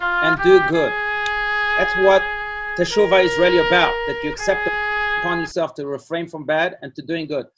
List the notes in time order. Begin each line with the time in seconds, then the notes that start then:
0.00 F4
0.37 G4
0.72 G#4
2.90 A#4
4.38 G#4